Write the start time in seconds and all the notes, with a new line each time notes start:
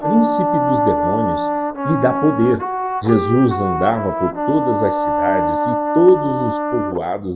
0.00 D4
1.74 C#4
2.59 F#4
3.08 G4
3.49 F#4
3.94 E4
4.34 D4